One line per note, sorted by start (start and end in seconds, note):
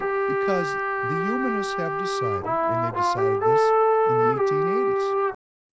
0.00 2.42 G4
2.44 2.93 E4
2.94 3.17 F4
3.17 3.41 G4
3.41 4.36 A4
4.36 5.34 G4